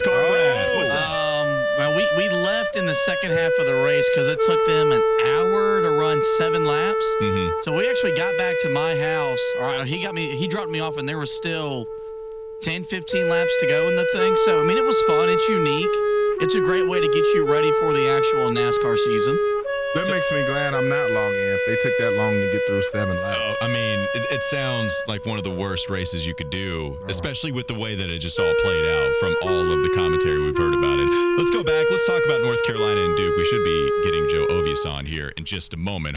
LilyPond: \new Staff \with { instrumentName = "clarinet" } { \time 4/4 \tempo 4 = 55 b'8 cis''8 d''4. cis''8 b'4 | a'2. b'4~ | b'4 a'2. | b'4 a'4. gis'8 fis'8 gis'8 |
a'4 gis'4 cis''4 b'4~ | b'4 cis''2 b'4~ | b'2 ais'4 fis'4 | f'4 ais'4 gis'2 | }